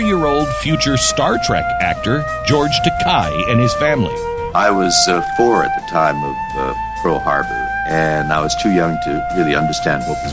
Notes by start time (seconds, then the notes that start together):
0.00 D5
0.66 D#5
1.30 F5
1.94 D#5
2.59 F5
3.23 D5
3.86 A#4
4.52 F5
5.16 G5
5.80 A5
7.08 G5
8.40 F5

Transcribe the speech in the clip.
year old future Star Trek actor George Takei and his family. I was uh, four at the time of uh, Pearl Harbor, and I was too young to really understand what was